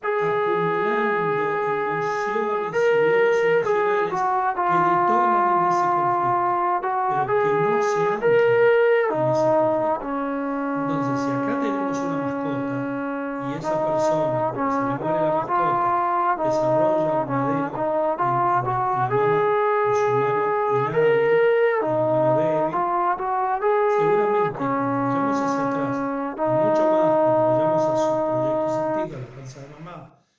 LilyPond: \new Staff \with { instrumentName = "trombone" } { \time 4/4 \tempo 4 = 66 gis'2. ais'4 | gis'8 fis'8 f'2~ f'8 fis'8 | gis'4 ais'4 dis'4 cis'4~ | cis'2. dis'4 |
cis'8 dis'8 f'4 dis'4 cis'8 dis'8 | f'8 fis'8 gis'2 ais'4 | dis'4 f'8 fis'8 gis'4 cis'4~ | cis'4 dis'2. | }